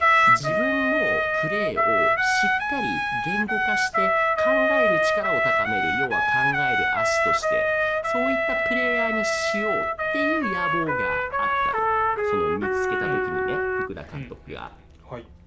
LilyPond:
\new Staff \with { instrumentName = "trumpet" } { \time 4/4 \tempo 4 = 138 e''4 dis''2. | e''4 fis''4 gis''2 | fis''4 e''4 dis''2 | e''4 fis''4 gis''4 fis''4 |
e''4 dis''4. e''4.~ | e''2. dis''4 | cis''4 b'4 cis''4 a'4 | gis'4 fis'2. | }